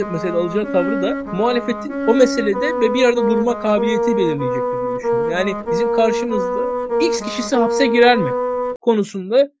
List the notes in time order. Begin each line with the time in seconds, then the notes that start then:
0.00 G#3
0.62 C#4
1.25 G#3
1.88 C#4
2.52 B3
3.14 A#3
3.45 G#3
3.75 A#3
4.37 B3
5.02 A#3
5.32 G#3
5.64 A#3
6.28 B3
6.88 A#3
7.19 G#3
7.51 A#3
8.11 B3